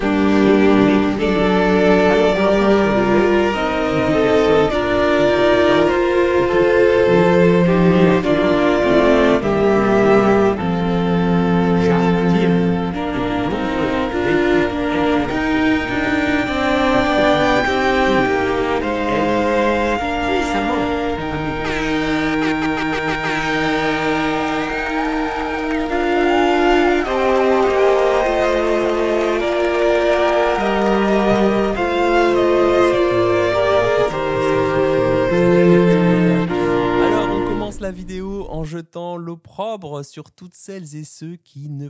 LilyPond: <<
  \new Staff \with { instrumentName = "violin" } { \time 4/4 \tempo 4 = 51 g'4 d''2 dis''4 | d''4 c''2 d''4 | e''4 f''2.~ | f''4 g''2. |
f''2 g''2~ | g''2 f''4 dis''4~ | dis''4 d''4 dis''4 f''8 dis''8 | d''4 c''2 ais'4 | }
  \new Staff \with { instrumentName = "violin" } { \time 4/4 d'4 a'4 ais'4. a'8 | ais'4. a'4 g'8 f'4 | g'4 a'2 ais'4~ | ais'2 d''4 g'4 |
c''4 ais'2.~ | ais'2. c''4~ | c''4 ais'2 c''4~ | c''8 ais'4. a'4 f'4 | }
  \new Staff \with { instrumentName = "viola" } { \time 4/4 ais4 d'4 g'8 f'8 dis'4 | f'2~ f'8 dis'8 d'8 c'8 | ais4 c'2 d'8 dis'8 | f'8 d'8 dis'4 d'4 dis'4~ |
dis'4 d'4 dis'2~ | dis'2 f'4 g'4 | f'2 g'4 f'4~ | f'8 g'16 gis'16 g'4 f'8 dis'8 d'4 | }
  \new Staff \with { instrumentName = "cello" } { \time 4/4 g4 fis4 g4 c'4 | d'8 dis'8 f'4 f4 ais8 a8 | g4 f2 ais8 c'8 | d'8 ais8 dis'8 d'8 c'8 b8 c'8 ais8 |
gis4 ais4 dis2~ | dis4 dis'4 d'4 c'8 ais8 | a4 ais4 g4 a4 | ais4 dis4 f4 ais,4 | }
>>